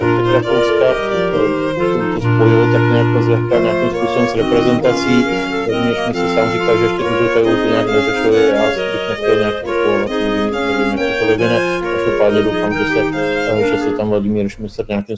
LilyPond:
<<
  \new Staff \with { instrumentName = "violin" } { \time 4/4 \tempo 4 = 137 ais'8 c''8 d''4 dis''8 d''8 c''4~ | c''4 ais'2. | c''4 cis''4 dis''4 f''4~ | f''4 dis''4 f''2 |
cis''4 dis''4 f''4 fis''8 f''8 | dis''2 cis''4 dis''4 | f''4 g''4 gis''4 cis''4 | dis''4 g''4 f''2 | }
  \new Staff \with { instrumentName = "clarinet" } { \time 4/4 f'4 ais'2. | a'4 f'2.~ | f'2 fis'4 f'4 | ais'8 a'8 ais'4 a'2 |
ais'4 gis'2 cis''4~ | cis''4 c''4 ais'4 gis'4~ | gis'4 cis''4 c''4 ais'4~ | ais'8 gis'8 ais'8 g'8 c''4 ais'8 gis'8 | }
  \new Staff \with { instrumentName = "clarinet" } { \time 4/4 d'8 dis'8 f'4 g'2 | f'8 dis'8 d'2. | a4 ais4 c'4 cis'4~ | cis'4 c'8 ais8 c'4 f'4~ |
f'4 dis'4 cis'8 dis'8 cis'4 | ais'4 gis'4 f'4 dis'4 | cis'4. dis'8 f'2 | dis'2. d'4 | }
  \new Staff \with { instrumentName = "tuba" } { \time 4/4 ais,4 ais8 a8 g8 f8 dis4 | f4 ais,2. | f4 ais4 dis4 ais8 gis8 | fis2 f2 |
ais4 c'4 cis'8 c'8 ais8 gis8 | fis4 gis4 ais4 c'4 | cis'8 c'8 ais4 f4 ais8 gis8 | g8 f8 dis4 gis4 ais4 | }
>>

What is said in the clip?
od Petra Fouska ten to spojil tak nějak zlehka nějakým způsobem s reprezentací. Vladimír jsme se sám říkal, že ještě do detailů to nějak neřešili, já bych nechtěl nějak spekulovat, nevím, nevím jak se to vyvine. Každopádně doufám, že se, že se tam Vladimír Šmicer nějakým